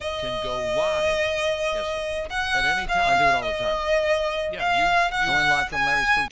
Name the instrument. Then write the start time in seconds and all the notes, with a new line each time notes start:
violin
0.00 D#5
2.29 F#5
2.88 F5
3.42 D#5
4.59 F5
5.11 F#5
5.71 G#5